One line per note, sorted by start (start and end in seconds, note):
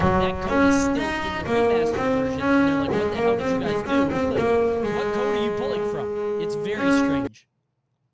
0.00 0.48 F#3
0.48 0.96 C#4
0.96 1.45 D#4
1.46 1.94 A#3
1.97 2.40 C4
2.40 2.88 C#4
2.91 3.15 G#3
3.15 3.39 A#3
3.39 3.63 C4
3.63 3.86 G#3
3.86 4.10 C#4
4.11 4.35 C4
4.38 4.83 A#3
4.83 6.76 G#3
6.76 7.25 C#4